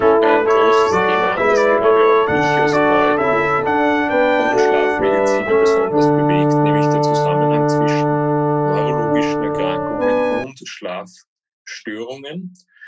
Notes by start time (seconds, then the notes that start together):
0.00 A3 C#4 E4 A4
0.22 D4 B4
0.43 E4 A4 C#5
0.91 F#3 F#4 D5
1.37 G#3 E4 B4 E5
1.56 D5
1.82 A3 A4 C#5
2.26 D3 D4 F#5
2.72 D4 F#4 D5
3.17 C#4 E4 E5
3.63 D4 F#5
4.08 B3 B4 G5
4.50 A3 F#4
4.56 F#5
4.98 G3 B4 E5
5.46 A3 C#4 A4
5.90 D3 D4 F#5
9.08 D4
9.54 C#4
9.97 B3 B4 G#5